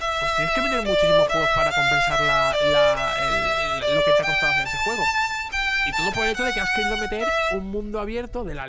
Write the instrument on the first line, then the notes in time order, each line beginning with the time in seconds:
violin
0.00 E5
0.85 D5
1.29 E5
1.70 F5
2.10 E5
2.53 D5
2.96 E5
3.81 D5
4.23 G5
4.65 A5
5.51 G5
5.92 A5
6.13 G5
6.34 F#5
7.19 E5